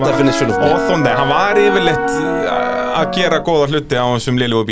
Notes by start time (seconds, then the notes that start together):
0.00 C#4 E4 A#4 E5
0.24 G#4
0.48 A#3 C#4 F#4 F#5
0.73 E5
0.96 B3 D#5
1.26 C#5
1.47 A#3 C#4 F#5
1.75 B3
1.98 C#4
2.24 E5
2.45 B3 D#5
2.96 F#3 A#3 C#5